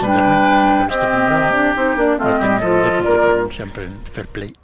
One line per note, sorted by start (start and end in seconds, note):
0.00 0.86 G3
0.00 0.90 D4
0.00 0.88 B4
0.00 0.88 G5
0.88 1.30 C4
0.88 1.53 C4
0.88 2.17 G4
0.88 1.52 D#5
1.30 1.73 C3
1.52 1.74 D4
1.52 1.73 D5
1.75 1.95 C4
1.75 1.96 D#4
1.75 1.97 C5
1.95 2.17 A#3
1.95 2.17 D4
1.95 2.20 D5
2.17 2.39 A3
2.17 2.60 C4
2.17 2.38 F4
2.17 3.02 D#5
2.38 2.61 G3
2.38 2.59 G4
2.59 3.04 F3
2.59 3.48 F4
2.59 3.02 A4
3.02 3.48 A#3
3.02 3.47 A#4
3.02 3.45 D5